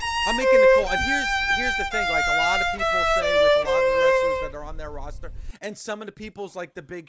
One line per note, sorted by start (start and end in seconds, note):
0.00 0.40 A#5
0.40 0.83 C5
0.86 1.90 G5
1.90 2.76 F5
2.79 3.21 E5
3.21 3.64 D5
3.65 4.51 C5